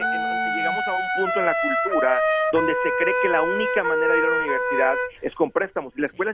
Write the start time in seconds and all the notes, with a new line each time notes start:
0.00 F#5
1.25 E5
1.90 D#5
2.55 B4
3.83 A#4
4.47 B4